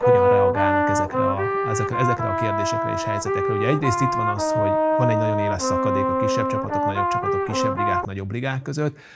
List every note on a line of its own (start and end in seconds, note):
0.01 0.53 B3
0.53 1.08 D4
1.11 1.36 C4
1.36 1.91 G4
1.91 2.18 F4
2.18 3.25 E4
3.25 3.79 G4
3.83 4.36 F4
4.36 5.58 D#4
5.58 6.67 C4
6.68 6.94 D4
6.94 7.22 F4
7.22 7.49 G4
7.51 7.76 C4
7.76 8.03 F4